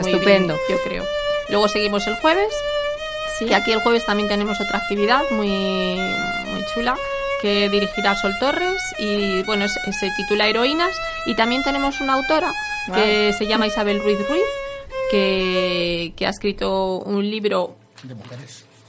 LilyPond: \new Staff \with { instrumentName = "violin" } { \time 4/4 \tempo 4 = 121 d''4 c''4 d''4 dis''4 | f''8 dis''8 d''4 dis''4 f''4 | dis''4 f''4 cis''4 dis''4 | f''4 dis''4 cis''4 dis''4 |
f''4 fis''4 dis''8 e''8 fis''4 | gis''4 e''2 f''4 | g''4 gis''4 f''4 dis''4 | cis''2 c''4 cis''4 | }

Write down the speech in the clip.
muy Estupendo. bien, yo creo. Luego seguimos el jueves, Sí. que aquí el jueves también tenemos otra actividad muy, muy chula que dirigirá Sol Torres y bueno, es- se titula Heroínas y también tenemos una autora que se llama Isabel Ruiz Ruiz que, que ha escrito un libro, De mujeres.